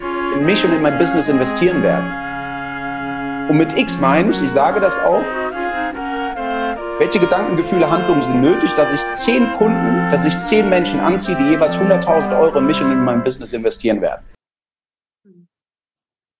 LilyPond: <<
  \new Staff \with { instrumentName = "flute" } { \time 4/4 \tempo 4 = 144 cis''4 dis''4 f''4 dis''4 | cis''4 f''2.~ | f''4~ f''16 cis''4 ais'4 cis''8.~ | cis''16 dis''4 f''4 fis''4 f''8.~ |
f''16 d''2 f''4.~ f''16~ | f''16 g''2~ g''16 f''4.~ | f''2. e''4 | d''2 c''2 | }
  \new Staff \with { instrumentName = "oboe" } { \time 4/4 gis'1~ | gis'1~ | gis'2~ gis'16 fis'4 f'8.~ | f'16 dis'4 gis'4 ais'4 c''8.~ |
c''16 ais'2 c''4.~ c''16~ | c''16 d''4.~ d''16 c''4 a'4~ | a'4 ais'4 b'4 g'4 | a'4 g'8 f'8 e'2 | }
  \new Staff \with { instrumentName = "clarinet" } { \time 4/4 f'4 dis'4 cis'4 c'4 | cis'1~ | cis'1~ | cis'16 gis'8 fis'8 f'8 dis'8 cis'4 c'8.~ |
c'16 f'2.~ f'8.~ | f'2 e'4 c'4~ | c'4 d'2 c'4~ | c'4 b4 g2 | }
  \new Staff \with { instrumentName = "cello" } { \time 4/4 cis'4 c'4 cis'4 gis4 | f4 cis2.~ | cis4~ cis16 f4 fis8 gis8 ais8.~ | ais16 c'4 cis'8 c'8 ais4 a8.~ |
a16 ais2 a4.~ a16~ | a16 ais4.~ ais16 c'4 f4~ | f4 ais8 a8 g4 c'4 | f4 g4 c2 | }
>>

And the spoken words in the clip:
in mich und in mein Business investieren werden. Und mit x meine ich, ich sage das auch, welche Gedanken, Gefühle, Handlungen sind nötig, dass ich zehn Kunden, dass ich zehn Menschen anziehe, die jeweils 100.000 Euro in mich und in mein Business investieren werden.